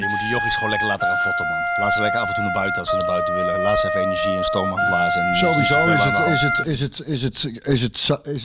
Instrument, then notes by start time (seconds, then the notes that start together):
trumpet
0.00 G#5
0.99 F5
2.87 D#5
4.76 F5